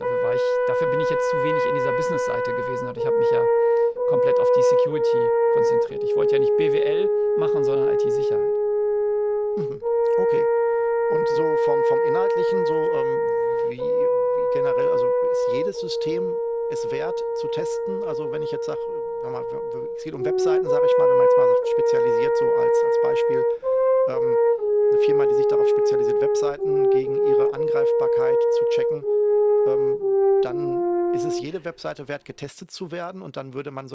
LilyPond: \new Staff \with { instrumentName = "horn" } { \time 4/4 \tempo 4 = 61 b'2. ais'4 | b'4 ais'4 gis'2~ | gis'2 ais'2~ | ais'2 b'2 |
ais'1~ | ais'8 fis'8 b'4 ais'2 | c''8 ais'8 gis'2 g'8 gis'8 | ais'4. gis'4 g'8 f'4 | }